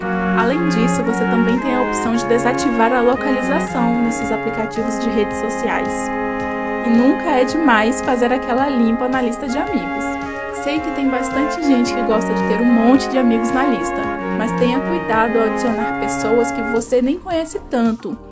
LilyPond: <<
  \new Staff \with { instrumentName = "trumpet" } { \time 4/4 \tempo 4 = 114 fis'4 gis'4 ais'4 c''4 | cis''2 dis''4 f''4~ | f''4 dis''2.~ | dis''1~ |
dis''2 f''4. dis''8 | f''2. dis''4~ | dis''4 cis''2. | dis''2 f''2 | }
  \new Staff \with { instrumentName = "flute" } { \time 4/4 cis'2 fis'8 ais'8 gis'8 fis'8 | f'2 gis'2~ | gis'1~ | gis'1~ |
gis'1~ | gis'4 c''4 f'4 ais'4 | gis'8 fis'8 f'2 ais'4~ | ais'4 gis'2. | }
  \new Staff \with { instrumentName = "saxophone" } { \time 4/4 ais4 cis'2 dis'4 | cis'2 c'4 cis'4~ | cis'4 c'2.~ | c'1~ |
c'2 cis'2~ | cis'4 c'4 cis'2 | c'4 cis'2.~ | cis'4 c'4 cis'2 | }
  \new Staff \with { instrumentName = "cello" } { \time 4/4 fis4 f4 fis4 gis4 | cis4 ais4 gis8 fis8 f8 dis8 | cis4 gis2.~ | gis1~ |
gis2 cis'2~ | cis'8 c'8 ais8 a8 ais8 gis8 fis4 | gis4 ais4. gis8 fis8 f8 | fis8 dis8 gis4 cis2 | }
>>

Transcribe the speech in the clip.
Além disso, você também tem a opção de desativar a localização nesses aplicativos de redes sociais. E nunca é demais fazer aquela limpa na lista de amigos. Sei que tem bastante gente que gosta de ter um monte de amigos na lista, mas tenha cuidado ao adicionar pessoas que você nem conhece tanto